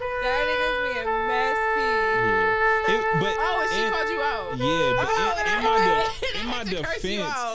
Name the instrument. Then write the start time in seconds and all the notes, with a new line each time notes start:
oboe
0.00 B4
1.04 A4
4.59 B4
5.07 A4
5.36 G#4
5.62 A4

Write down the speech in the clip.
took over the No. that nigga's being messy. yeah, it, but Oh, and she in- called you out. Yeah, but Oh, in, and in had my to- de- and in my had to curse you out.